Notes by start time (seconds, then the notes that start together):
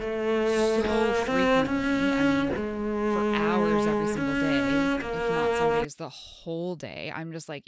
0.00 A3
0.87 A#3
1.26 C4
1.66 C#4
2.56 G#3
4.16 C#4
5.01 A#3